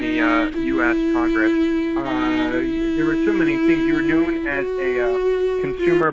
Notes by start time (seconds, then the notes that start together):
0.00 D#4
0.54 E4
2.04 D#4
2.50 E4
4.52 F#4
5.78 F4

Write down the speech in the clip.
the uh, U.S. Congress, uh, there were so many things. You were known as a uh, consumer